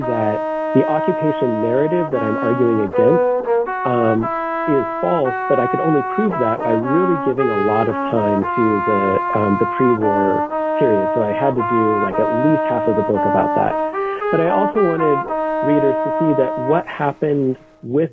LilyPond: \new Staff \with { instrumentName = "trombone" } { \time 4/4 \tempo 4 = 114 dis'1 | cis'4. b4 ais8 fis'4 | e'2 fis'2 | e'8 dis'8 cis'4 gis'4 cis'8 dis'8 |
f'2. d'4 | dis'2 f'4 dis'4~ | dis'4 d'4 dis'8 g'8 gis'8 d'8 | g'8 f'8 dis'2. | }